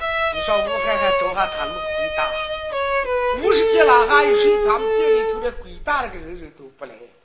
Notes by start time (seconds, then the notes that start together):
0.00 E5
0.33 D#5
0.66 C#5
1.37 D#5
2.72 C#5
3.05 B4
3.42 A4
4.09 G#4
4.77 A4